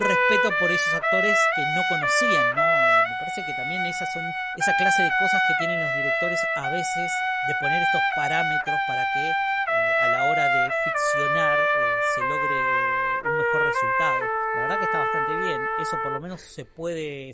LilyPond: \new Staff \with { instrumentName = "trumpet" } { \time 4/4 \tempo 4 = 118 b'4 d''4 e''4 fis''4 | d''4 e''4 fis''2~ | fis''4 g''4 fis''4 e''4~ | e''4 fis''2 g''4 |
fis''4 g''2 e''4 | f''4 e''8 d''2~ d''8 | c''2 ais'4 c''4 | a'1 | }